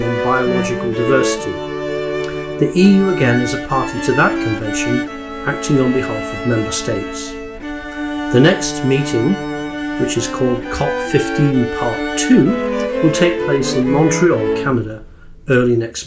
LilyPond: <<
  \new Staff \with { instrumentName = "violin" } { \time 4/4 \tempo 4 = 130 d''2 cis''4 d''4~ | d''2 fis''2 | a''4. g''8 fis''4 e''4~ | e''1~ |
e''8 fis''2.~ fis''8~ | fis''2. g''4~ | g''4 fis''2 e''8 d''8 | c''4 b'8 c''16 d''16 b'4 a'4 | }
  \new Staff \with { instrumentName = "violin" } { \time 4/4 b'4 a'2.~ | a'4 fis'4 a'2~ | a'1~ | a'1~ |
a'1~ | a'2. b'4 | a'2. b'4~ | b'8 a'4 gis'16 fis'16 gis'4 e'4 | }
  \new Staff \with { instrumentName = "viola" } { \time 4/4 fis'2 e'4 fis'4~ | fis'2 d'2 | e'8 d'8 e'4 d'4 cis'4~ | cis'1~ |
cis'8 d'2.~ d'8~ | d'1 | e'4 d'2 b4 | c'8 e'8 f'8 b8 e'8 d'8 cis'4 | }
  \new Staff \with { instrumentName = "cello" } { \time 4/4 b4 fis8 g8 a4 d4~ | d2. d'4 | cis'2 d'4 a4~ | a1~ |
a8 d'2 d4.~ | d4 d'4 c'4 b4 | cis'4 d'2 gis4 | a4 d4 e4 a,4 | }
>>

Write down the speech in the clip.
on Biological Diversity. The EU again is a party to that convention, acting on behalf of member states. The next meeting, which is called COP15 Part 2, will take place in Montreal, Canada, early next